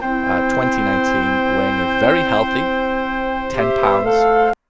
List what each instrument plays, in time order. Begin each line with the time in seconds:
0.00 bassoon C4, clarinet E4, oboe C5, flute G5
3.54 clarinet G4, flute E5
3.79 bassoon B3
4.03 bassoon A3, clarinet A4, flute F5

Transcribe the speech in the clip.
uh, 2019, weighing a very healthy 10 pounds,